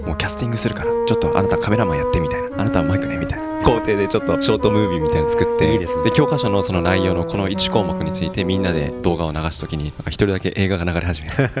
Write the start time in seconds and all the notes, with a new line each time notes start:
0.00 G#3
0.81 A#3
1.68 B3
2.48 C#4
3.34 D#4
4.16 C#4
4.58 B3
4.98 A#3
5.84 B3
6.69 E3
7.52 F#3
8.34 B2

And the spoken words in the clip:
もうキャスティングするからちょっとあなたカメラマンやってみたいな。あなたはマイクねみたいな。工程でちょっとショートムービーみたいなの作っていいですね。で教科書のその内容のこの1項目についてみんなで動画を流すときに一人だけ映画が流れ始める。